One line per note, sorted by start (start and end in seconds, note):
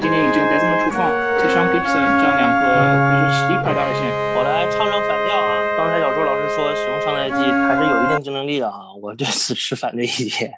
0.00 0.91 G#3
0.00 0.91 D#4
0.00 0.90 C5
0.00 0.91 G#5
0.90 1.38 A#3
0.90 1.83 A#4
0.90 3.62 C#5
0.90 1.83 F#5
1.38 1.82 C4
1.82 2.73 C#4
1.82 8.18 G#4
1.82 3.64 F5
2.74 3.65 C#3
3.64 7.27 G#3
3.64 7.28 C5
3.64 7.28 D#5
7.27 8.18 C#4
7.27 7.74 C#5
7.27 8.18 F5
7.76 8.18 C5